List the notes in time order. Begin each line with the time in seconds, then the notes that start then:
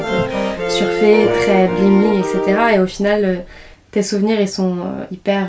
0.00 A3 C4 F5
0.07 C5
0.28 G3 A#4 D#5
0.55 F3 F4 A4 F5
1.09 A#3 A#4 D5
1.64 A#2 D4 F4 A#4
2.17 D#3 D#4 G4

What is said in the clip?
peu surfait, Ouais, très ouais. bling-bling, etc. Et au final, euh, tes souvenirs, ils sont euh, hyper...